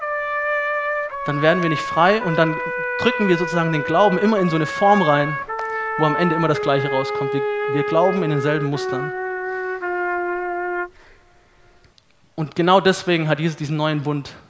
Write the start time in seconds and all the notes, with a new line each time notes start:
0.00 D5
1.10 C#5
2.19 B4
4.35 C#5
5.47 A4
6.53 G#4
8.73 F#4
9.81 F4